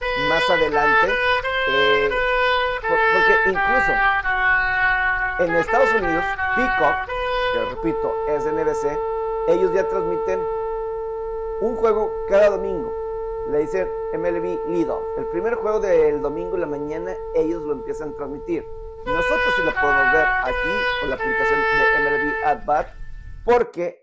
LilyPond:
\new Staff \with { instrumentName = "oboe" } { \time 4/4 \tempo 4 = 85 b'4 a'8 b'8 c''4 b'4 | a'4 g'4 fis'4.~ fis'16 gis'16 | a'8 g'8 fis'4 b'4 a'4~ | a'1~ |
a'1~ | a'1~ | a'2. b'4 | fis'4 b'4 a'2 | }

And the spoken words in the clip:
más adelante, eh, porque incluso en Estados Unidos, Peacock, que repito, es NBC, ellos ya transmiten un juego cada domingo. Le dicen MLB Lead Off. El primer juego del domingo en la mañana, ellos lo empiezan a transmitir. Nosotros sí lo podemos ver aquí por la aplicación de MLB At Bat, porque